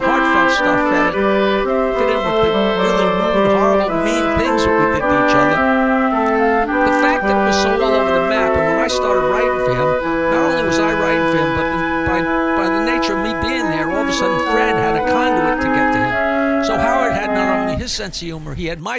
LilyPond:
<<
  \new Staff \with { instrumentName = "flute" } { \time 4/4 \tempo 4 = 108 c''4 d''2 e''4~ | e''4 d''2 e''4 | c''4 d''4 e''4. f''8 | g''2 e''2 |
dis''2 gis''2~ | gis''1~ | gis''2 fis''2 | gis''4 e''2 dis''4 | }
  \new Staff \with { instrumentName = "oboe" } { \time 4/4 g'4. a'8 b'4 c''4~ | c''2. b'4 | a'4 g'2 a'4 | g'4 b'4 c''4 a'4 |
b'1~ | b'1~ | b'4 cis''2 b'8 a'8 | gis'2 g'4 gis'4 | }
  \new Staff \with { instrumentName = "clarinet" } { \time 4/4 e'4 d'4 g'2 | a'2 g'4 e'4~ | e'4 d'4 c'2 | d'4 g'2 fis'8 e'8 |
fis'2 e'2~ | e'1~ | e'2. dis'4~ | dis'4 cis'4 ais4 c'4 | }
  \new Staff \with { instrumentName = "bassoon" } { \time 4/4 c'4 b4 g4 c'8 b8 | a8 g8 fis4 g4 gis4 | a4 b4 c'4 a4 | b4 g4 c'2 |
b2 e2~ | e2 e'2~ | e'8 dis'8 cis'8 b8 a4 b4 | c'4 cis'2 gis4 | }
>>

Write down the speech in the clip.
heartfelt stuff fit it fit in with the really rude, horrible, mean things that we did to each other. the fact that it was so all over the map, and when I started writing for him, not only was I writing for him, but the, by by the nature of me being there, all of a sudden Fred had a conduit to get to him. So Howard had not only his sense of humor, he had my